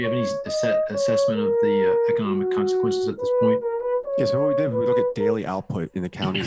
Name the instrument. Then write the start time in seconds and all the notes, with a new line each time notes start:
horn
0.00 C#5
0.45 D#5
0.91 C#5
1.34 A#4
2.24 F#4
3.17 B4
3.61 A#4
3.80 B4
4.04 C#5
4.71 B4
5.16 A#4